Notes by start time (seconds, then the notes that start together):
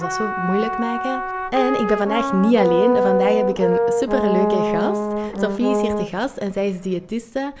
0.00 F#4
1.53 G#4
2.05 C#4
2.53 B3
3.58 A#3
4.06 G#3
5.34 G3
5.58 G#3